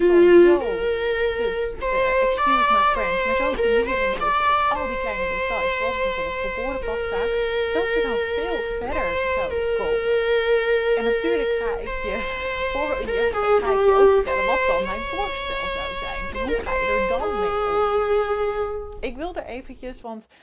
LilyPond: \new Staff \with { instrumentName = "viola" } { \time 4/4 \tempo 4 = 101 f'4 ais'2 c''4 | d''4 c''4 ais'8 c''8 d''4 | c''2.~ c''8 ais'8~ | ais'2. c''4 |
ais'1 | c''2 ais'8 gis'8 g'4 | c''4 cis''2~ cis''8 c''16 ais'16 | c''4 gis'2. | }